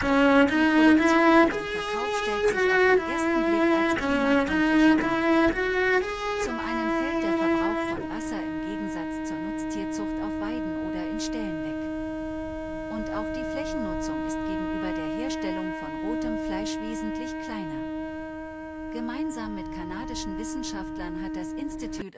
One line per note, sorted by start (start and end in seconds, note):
0.01 0.49 C#4
0.49 0.98 D#4
0.98 1.48 E4
1.51 2.51 G#4
2.51 2.97 F#4
2.97 3.97 E4
3.99 4.47 C#4
4.47 4.97 D#4
5.01 5.51 E4
5.52 6.01 F#4
6.01 6.46 G#4
6.46 7.96 E4
8.00 22.00 D#4